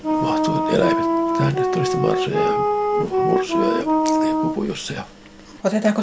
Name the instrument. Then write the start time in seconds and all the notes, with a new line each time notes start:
saxophone
0.00 D#4
0.77 E4
1.50 F#4
2.29 G#4
3.06 F#4
3.45 E4
3.82 D#4